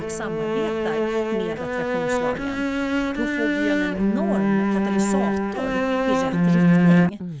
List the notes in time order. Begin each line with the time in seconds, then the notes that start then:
0.00 A3
1.56 B3
2.37 C#4
3.15 D4
3.98 G3
5.55 C4
6.32 F3